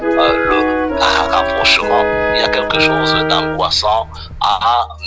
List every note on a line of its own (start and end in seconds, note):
0.00 0.46 E4
0.00 0.87 G#4
0.00 0.47 G#4
0.00 0.90 B4
0.46 0.89 D#4
0.46 0.90 F#4
0.87 1.79 C#4
0.87 1.80 E4
0.87 1.32 A#4
0.87 1.79 C#5
1.33 1.77 G4
1.80 2.70 G#3
1.80 3.59 D#4
1.80 2.71 G#4
1.80 2.69 B4
2.70 3.60 D#3
2.70 3.62 G4
2.70 3.60 A#4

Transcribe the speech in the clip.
Euh, rapprochement. Il y a quelque chose d'angoissant à